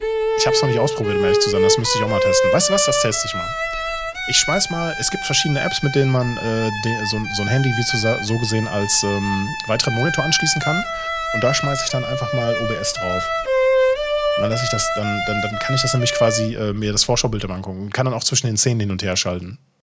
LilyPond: \new Staff \with { instrumentName = "violin" } { \time 4/4 \tempo 4 = 116 a'2 gis'4 a'8 b'8 | c''4 d''4 e''2 | fis''4 g''2. | a''2 g''2 |
a''2. g''4~ | g''8 f''8 e''2 d''4~ | d''4 e''4 c''4 d''4 | e''4 f''4 e''4 d''4 | }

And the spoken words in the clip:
ich habe es noch nicht ausprobiert, um ehrlich zu sein, das müsste ich auch mal testen. Weißt du was, das teste ich mal. Ich schmeiß mal, es gibt verschiedene Apps, mit denen man äh, de, so, so, ein Handy wie zu, so gesehen als ähm, weiteren Monitor anschließen kann. Und da schmeiße ich dann einfach mal OBS drauf. Und dann lasse ich das, dann, dann, dann kann ich das nämlich quasi äh, mir das Vorschaubild immer angucken und kann dann auch zwischen den Szenen hin und her schalten.